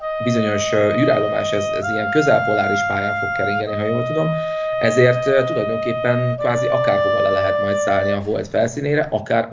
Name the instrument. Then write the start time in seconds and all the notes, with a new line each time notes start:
clarinet
0.00 D#5
1.81 F5
3.65 D#5
6.38 D5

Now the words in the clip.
bizonyos űrállomás, ez, ez ilyen közelpoláris pályán fog keringeni, ha jól tudom, ezért tulajdonképpen kvázi akárhova le lehet majd szállni a hold felszínére, akár